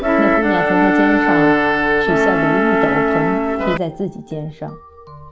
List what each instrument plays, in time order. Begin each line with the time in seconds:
0.00 bassoon C#4, clarinet E4, oboe A4, flute E5
0.41 clarinet D4, bassoon D4, flute F#5
1.23 bassoon D3
2.03 bassoon A3, clarinet C#4, flute E5
3.58 bassoon G#3, oboe B4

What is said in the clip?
那姑娘从他肩上取下如意斗篷，披在自己肩上，